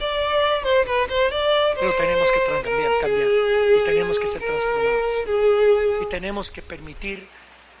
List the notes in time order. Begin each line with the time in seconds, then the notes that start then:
0.00 D5
0.63 C5
0.86 B4
1.08 C5
1.31 D5
1.75 C5
2.64 A#4
3.04 G#4
4.39 A#4
5.25 G#4